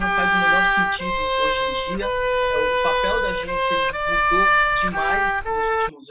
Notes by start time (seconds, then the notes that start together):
0.00 G4
0.98 C5
2.00 B4
3.46 C5
3.92 D5
4.92 G4
5.44 A4